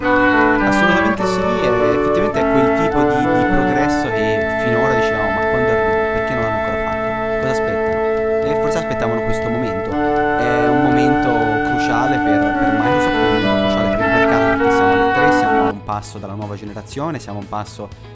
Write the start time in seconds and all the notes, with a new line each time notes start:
0.00 B3 D4 F#4 B4
0.31 A3
0.58 G3 G4
0.85 E4 C#5
1.17 F#3 F#4 A4 D5
1.77 D3
2.31 A3 C#4 E5
2.89 D3 D4 F#5
3.21 E3
3.48 F#3
3.77 D3
4.07 A3 C#4 E5
9.88 D3 D4 F#5
12.22 D4
12.52 C#4
12.80 B3 B4
13.11 A3
13.40 G3 E5
13.98 A3 C#4 A4
14.27 G4
14.58 A#3 F#4 F#5
15.13 B3 D4
15.44 A3 C#4